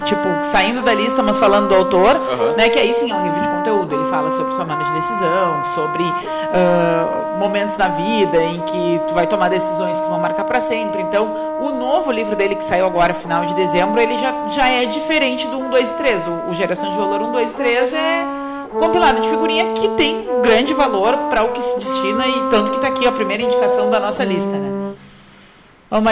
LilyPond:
\new Staff \with { instrumentName = "trombone" } { \time 4/4 \tempo 4 = 77 d'4 c'2 ais4 | d'4 c'4 f'2 | dis'2 d'4 dis'4~ | dis'1~ |
dis'4 d'2 dis'4 | e'4. d'4 cis'16 b16 cis'4 | a2 b8 c'8 d'8 b8 | c'2 b4 g4 | }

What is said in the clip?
tipo, saindo da lista, mas falando do autor, uhum. né? Que aí sim é um livro de conteúdo. Ele fala sobre tomada de decisão, sobre uh, momentos da vida em que tu vai tomar decisões que vão marcar para sempre. Então, o novo livro dele que saiu agora final de dezembro, ele já, já é diferente do 1, 2 e 3. O, o Geração de Valor 1, 2 e 3 é compilado de figurinha que tem grande valor para o que se destina e tanto que está aqui a primeira indicação da nossa lista. Né? Vamos